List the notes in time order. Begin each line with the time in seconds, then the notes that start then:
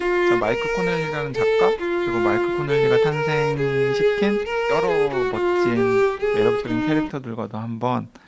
0.00 F4
0.42 A#4
1.34 A4
1.79 F4
2.68 A4
3.11 A#4
3.57 G#4
4.45 A#4
4.88 G#4
5.12 F#4
5.34 F4
5.75 G4
6.19 G#4
6.66 D#4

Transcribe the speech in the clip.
자 마이클 코넬리라는 작가 그리고 마이클 코넬리가 탄생시킨 여러 멋진 매력적인 캐릭터들과도 한번